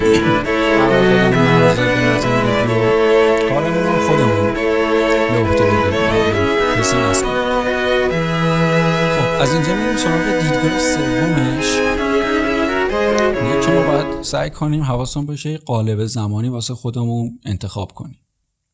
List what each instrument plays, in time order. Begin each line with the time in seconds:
0.00 cello A2 C#4, violin E4 A4
0.21 cello D4, violin B4
0.44 cello A3 E4, violin A4 C#5
0.66 cello G#3
0.89 cello F#3 F#4, violin D#5
1.30 cello E3 B3, violin G#4 E5
1.76 cello B3 D4, violin B4 F#5
1.99 cello A3
2.21 cello G#3 E4, violin E5
2.45 violin D5
2.66 cello A3, violin A4 C#5
3.52 cello G#3, violin B4
4.54 cello A3, violin A4 C#5
5.44 cello G#3, violin B4
5.86 cello A3, violin A4 C#5
6.11 violin D#5
6.32 cello C#4, violin G#4 E5
6.59 cello B3 D#4
6.77 cello A#3 C#4, violin F#4
7.22 cello B3, violin D#5
7.64 cello F#4, violin B4
8.10 cello E3 G#4, violin E5
9.44 cello B3 D#4, violin F#5
11.31 violin A4
11.55 cello C4, violin G#4 G#5
11.97 cello C#4, violin E5
12.22 cello D#4
12.46 cello E4
12.67 cello F#4, violin A#4
12.89 cello G#3 G#4, violin C5 D#5
13.13 cello F#4
13.32 cello C#3 E4, violin G#4 C#5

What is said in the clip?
قرار دادن مرز بین زندگی و کارمون رو خودمون به عهده بگیریم و به کسی نسپاریمش خب از اینجا میریم سراغ دیدگاه سومش. میگه که ما باید سعی کنیم حواسمون باشه قالب زمانی واسه خودمون انتخاب کنیم.